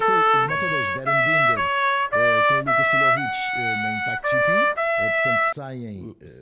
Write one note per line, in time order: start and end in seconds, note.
0.00 0.48 A4
0.48 1.01 C#5
1.05 1.56 E5
1.56 2.09 C#5
2.11 2.64 D5
2.66 3.16 E5
3.16 4.22 F#5
4.22 4.75 D5
4.76 5.53 E5